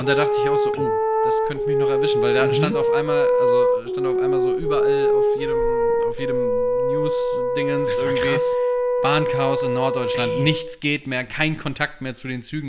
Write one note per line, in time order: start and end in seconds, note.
0.02 0.76 G#4
0.76 1.53 A4
1.54 2.69 G#4
2.70 3.04 A#4
3.04 3.81 B4
3.85 4.61 F#4
4.61 5.37 G#4
5.37 6.14 A#4
6.16 10.78 B4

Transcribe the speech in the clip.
Und da dachte ich auch so, oh, das könnte mich noch erwischen, weil da stand auf einmal, also stand auf einmal so überall auf jedem, auf jedem News-Dingens irgendwie krass. Bahnchaos in Norddeutschland, nichts geht mehr, kein Kontakt mehr zu den Zügen.